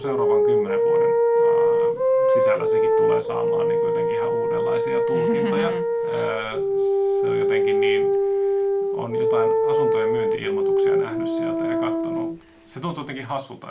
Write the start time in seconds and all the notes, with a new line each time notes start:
0.00 G#4
0.65 A#4
1.96 C5
2.58 A4
3.24 A#4
6.52 G4
9.09 A4
10.42 G4
11.06 E4